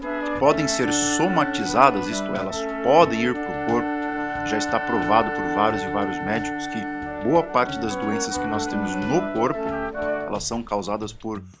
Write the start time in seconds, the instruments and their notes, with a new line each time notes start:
0.00 bassoon B3, clarinet D4, oboe G#4, flute E5
0.20 flute D5
0.41 bassoon A3, clarinet C#4, oboe A4, flute E5
0.79 bassoon D4, clarinet D4, flute F#5
1.25 bassoon C#4
1.64 bassoon B3, oboe B4
2.08 bassoon G3, flute E5
2.48 bassoon A3, clarinet C#4, oboe A4
3.31 bassoon D4, clarinet D4, flute F#5
4.13 bassoon D3
7.04 bassoon D4
7.26 flute E5
7.46 flute F#5
7.63 bassoon C#4
7.87 bassoon B3, clarinet C#4, oboe C#5
8.09 bassoon A#3
8.28 bassoon B3, clarinet D4, oboe F#4
8.48 bassoon A3
8.66 bassoon G3, oboe B4
8.90 bassoon F#3
9.09 bassoon G3, flute E5
9.33 bassoon E3
9.52 bassoon A3, clarinet C#4, oboe A4
9.71 oboe G4
9.91 bassoon D3, clarinet A3, oboe F#4, flute D5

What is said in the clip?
podem ser somatizadas, isto é, elas podem ir para o corpo já está provado por vários e vários médicos que boa parte das doenças que nós temos no corpo elas são causadas por